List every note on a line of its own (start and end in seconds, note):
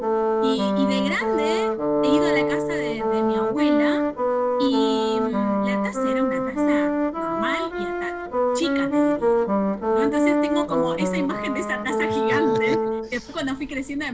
0.00 0.56 A3
0.56 1.15 G3
1.19 1.76 A3
1.76 2.95 D3
2.98 3.54 A3
3.54 4.13 D4
4.16 4.70 B3
4.70 5.30 A3
5.31 5.90 G3
5.93 6.52 C4
6.54 7.13 D4
7.13 7.70 E4
7.70 8.29 F4
8.30 8.60 B3
8.60 8.89 C#4
8.89 9.19 D4
9.20 9.46 A#3
9.46 9.76 G3
9.80 10.09 A3
10.09 10.68 D4
10.68 10.97 E3
10.97 11.27 F#3
11.27 11.86 G#3
11.87 13.06 A3